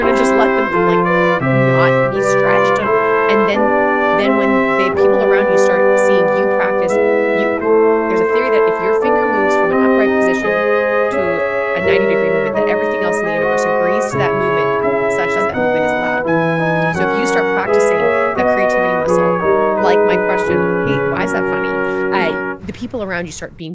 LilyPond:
<<
  \new Staff \with { instrumentName = "trumpet" } { \time 4/4 \tempo 4 = 85 c''4. d''8 e''4 d''4 | c''4 d''4 e''4 d''4~ | d''4.~ d''16 e''4 c''4~ c''16~ | c''8. d''4 dis''2 e''16~ |
e''4.~ e''16 dis''2~ dis''16 | cis''4 e''4 fis''4 gis''4 | fis''4 e''4 dis''4 cis''4 | b'2 ais'2 | }
  \new Staff \with { instrumentName = "horn" } { \time 4/4 g'4 a'8 b'8 c''4 b'4 | a'4 g'2.~ | g'4.~ g'16 e'2 a'16~ | a'4~ a'16 g'4. c''4 cis''16~ |
cis''2~ cis''8. c''4~ c''16 | gis'2 b'2 | ais'4 b'8 cis''8 dis''8 b'4 ais'8 | gis'2 fis'2 | }
  \new Staff \with { instrumentName = "trombone" } { \time 4/4 e'4 f'4 g'4. f'8 | e'4 d'4 c'4 b4~ | b2~ b8. a4 e'16~ | e'8. d'4 c'8 dis'8 gis'4~ gis'16~ |
gis'8. ais'4 dis'4 gis'16 fis'4 | e'2 dis'4 e'8 dis'8 | cis'4 gis'4 fis'4 gis'8 dis'8~ | dis'4 cis'2. | }
  \new Staff \with { instrumentName = "tuba" } { \time 4/4 c'4 f4 c4 g4 | a4 b4 c'4 g4~ | g4.~ g16 gis4 a4~ a16~ | a8. b4 c'4 gis4 cis'16~ |
cis'8. g4 gis2~ gis16 | cis4 cis'4 b4 e4 | fis4 gis8 ais8 b4 f8 g8 | gis8 fis8 f8 cis8 fis2 | }
>>